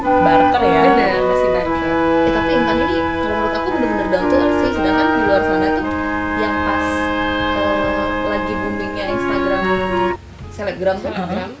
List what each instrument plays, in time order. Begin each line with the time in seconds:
0.00 bassoon B3, clarinet D4, oboe B4, flute G5
0.54 bassoon A#3, clarinet C#4, oboe C#5, flute F#5
1.06 bassoon B3, clarinet F#4, oboe B4
1.12 flute D#5
1.61 bassoon E3, clarinet E4, flute G#5
3.25 bassoon E4
3.69 bassoon D#4
4.18 bassoon D4, clarinet F4, oboe A#4
4.71 bassoon D#4, flute G5
4.77 clarinet D#4
5.30 bassoon D#3
5.80 bassoon G#3, oboe C5, flute G#5
9.05 bassoon C#4, clarinet F4, oboe C#5
9.59 bassoon F#3, clarinet F#4, flute A#5
9.88 clarinet F4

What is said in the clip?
barter ya. bener masih barter. Eh tapi Intan ini kalau menurut aku bener-bener down to earth sih. Sedangkan di luar sana tuh yang pas eh, lagi boomingnya Instagram Selebgram tuh Selebgram.